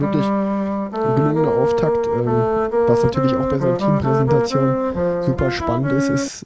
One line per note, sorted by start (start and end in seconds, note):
0.00 0.90 G3
0.91 1.34 A3
1.34 2.23 A#3
2.25 2.70 A3
2.70 3.13 A#3
3.13 3.58 C4
3.59 3.79 F3
3.79 4.01 G3
4.02 4.25 A3
4.26 4.48 A#3
4.49 4.94 C4
4.94 5.36 F3
5.36 5.58 F4
5.58 5.81 E4
5.81 6.26 C#4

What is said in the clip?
wirklich ein gelungener Auftakt. Ähm, was natürlich auch bei so einer Teampräsentation super spannend ist, ist